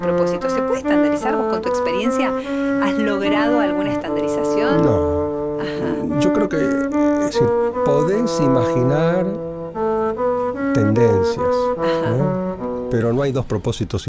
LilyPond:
\new Staff \with { instrumentName = "bassoon" } { \time 4/4 \tempo 4 = 148 f4 c'4 d'4 a4 | b4 c'4 cis'2 | d'2 d2~ | d2. d'4 |
cis'4 d'4 ais4 b4 | e1 | a4 b4 cis'4 ais4 | b4 e4 fis4 b,4 | }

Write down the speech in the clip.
propósito. ¿Se puede estandarizar? ¿Vos con tu experiencia has logrado alguna estandarización? No. Yo creo que, es decir, podés imaginar tendencias, pero no hay dos propósitos